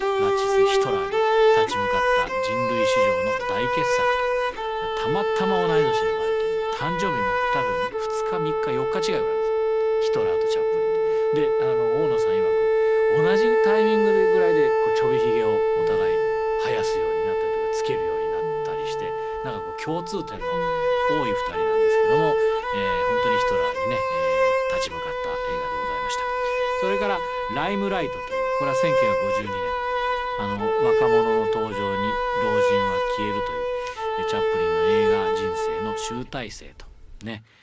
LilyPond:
\new Staff \with { instrumentName = "violin" } { \time 4/4 \tempo 4 = 53 g'4 a'8 b'8 c''4 b'4 | a'2 b'4 a'4~ | a'1~ | a'1~ |
a'2 b'4 a'4 | b'4 c''4 b'2~ | b'4 c''4 b'4 a'4 | b'2 a'2 | }